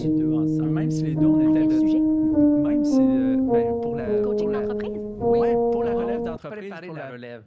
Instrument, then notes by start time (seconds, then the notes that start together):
tuba
0.00 D#3
1.16 D#4
2.32 D4
2.90 C4
3.47 A#3
4.04 G#3
5.20 A#3